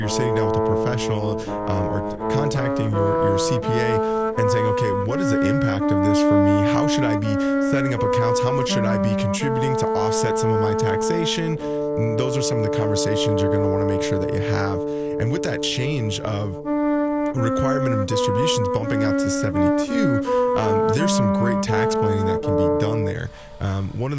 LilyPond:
\new Staff \with { instrumentName = "bassoon" } { \time 4/4 \tempo 4 = 83 a,2 gis,4 a,8 cis8 | e4 a4 b4 cis'4 | d'2 cis'4 b4 | g4 a2. |
d1~ | d2. d'4 | c'4 b4 cis'4 d'8 cis'8 | b8 a8 g4 a4 d4 | }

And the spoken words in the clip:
you're sitting down with a professional um, or t- contacting your your cpa and saying okay what is the impact of this for me? How should i be setting up accounts? How much should i be contributing to offset some of my taxation? And those are some of the conversations you're going to want to make sure that you have. And with that change of required minimum distributions bumping out to 72 um, there's some great tax planning that can be done there um, one of